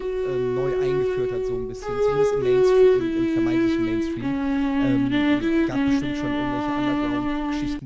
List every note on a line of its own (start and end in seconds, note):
0.00 1.80 F#4
1.82 2.41 G#4
2.41 2.99 F#4
2.99 4.19 E4
4.21 5.10 C#4
5.10 5.40 D4
5.41 5.71 E4
5.71 6.01 C#4
6.01 7.79 D4